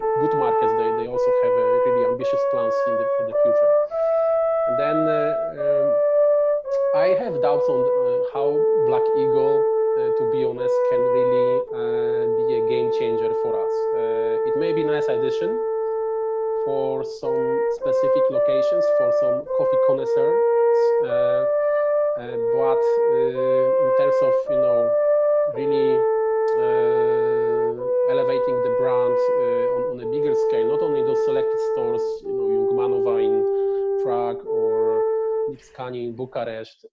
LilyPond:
\new Staff \with { instrumentName = "horn" } { \time 4/4 \tempo 4 = 54 a'4 b'4 cis''4 d''8 e''8~ | e''4 d''4 cis''8 b'4 a'8~ | a'4. b'4 a'4.~ | a'2.~ a'8 ais'8 |
c''8 d''4 c''8 ais'4 d''4 | ais'4 c''4 d''4 a'4~ | a'4 b'2 a'4~ | a'4 g'2 a'4 | }